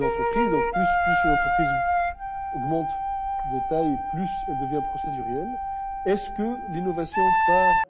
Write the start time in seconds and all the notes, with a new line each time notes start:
0.01 A#4
0.72 F5
2.13 G5
7.12 A5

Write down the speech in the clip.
entreprises. Donc plus plus une entreprise augmente de taille, plus elle devient procédurielle. Est-ce que l'innovation par